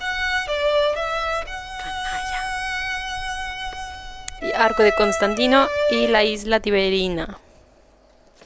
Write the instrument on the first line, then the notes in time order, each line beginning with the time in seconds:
violin
0.00 F#5
0.47 D5
0.95 E5
1.46 F#5
4.40 E5
5.37 D5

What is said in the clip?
Canalla. Arco de Constantino y la isla Tiberina.